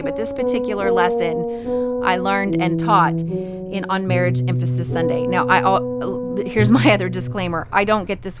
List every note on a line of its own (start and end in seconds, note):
0.00 0.38 C#4
0.38 0.80 B3
0.81 1.64 A#3
1.65 2.45 B3
2.45 3.28 E3
3.28 4.07 F#3
4.07 4.89 B2
4.92 6.56 B3
6.58 7.40 B2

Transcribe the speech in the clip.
but this particular lesson I learned and taught in on marriage emphasis Sunday. Now, I all here's my other disclaimer. I don't get this